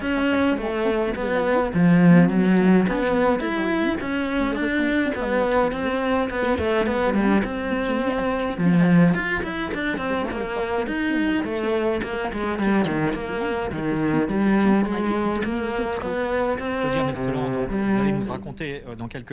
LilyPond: \new Staff \with { instrumentName = "cello" } { \time 4/4 \tempo 4 = 105 cis'4 a4 b4 f4 | fis4 b4 e'4 cis'4 | d'4 b4 c'4 b8 a8 | b8 g8 c'2 f4 |
f'8 e'8 d'8 c'8 ais4 dis'4 | a4 ais8 gis8 g8 dis8 ais4 | dis4 g4 gis4 ais4 | b4 c'4 c4 g4 | }